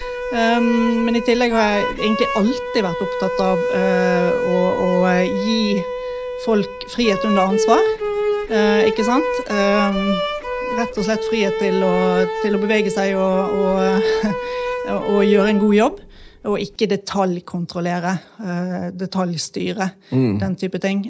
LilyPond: \new Staff \with { instrumentName = "violin" } { \time 4/4 \tempo 4 = 122 b'2. ais'8 b'8 | cis''4 b'2.~ | b'1~ | b'2~ b'16 cis''4 a'8.~ |
a'16 gis'4 a'4 b'4 cis''8.~ | cis''16 d''4 b'4 a'4.~ a'16~ | a'2. gis'4 | a'4 b'4. a'4. | }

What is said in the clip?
Um, men i tillegg har jeg egentlig alltid vært opptatt av uh, å, å gi folk frihet under ansvar. Uh, ikke sant? Um, rett og slett frihet til å, til å bevege seg og, og, og gjøre en god jobb. Og ikke detaljkontrollere, uh, detaljstyre, den type ting.